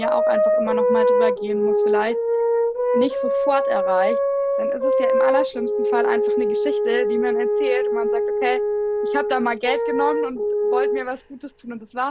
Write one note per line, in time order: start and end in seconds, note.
0.00 0.66 D#5
0.66 1.35 B4
1.36 2.05 G#4
2.06 2.75 A#4
2.75 3.09 B4
3.09 4.80 C#5
4.80 5.49 C5
5.54 9.63 G#4
9.63 10.32 A#4
10.35 11.04 G#4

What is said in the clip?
ja auch einfach immer noch mal drüber gehen muss, vielleicht nicht sofort erreicht, dann ist es ja im allerschlimmsten Fall einfach eine Geschichte, die man erzählt und man sagt, okay, ich habe da mal Geld genommen und wollte mir was Gutes tun und das war